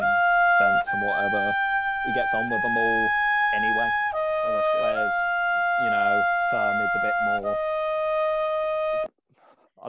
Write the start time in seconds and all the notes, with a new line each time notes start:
0.00 F5
0.86 G5
2.49 G#5
4.12 D#5
4.94 F5
7.42 D#5